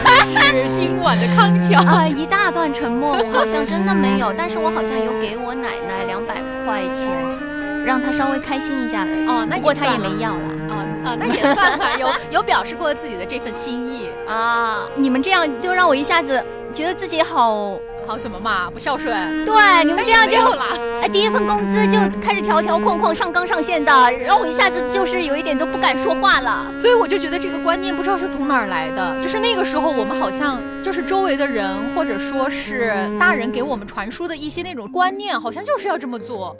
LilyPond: \new Staff \with { instrumentName = "cello" } { \time 4/4 \tempo 4 = 57 c4 f4 ais4 a8 g8 | a4 ais4 c'4 d'4 | dis'4 dis2 ais4~ | ais1~ |
ais2 dis'8 d'8 c'8 ais8 | gis8 g8 gis4 ais4 b4 | c'4 cis'2 c'4~ | c'4 cis'2 gis4 | }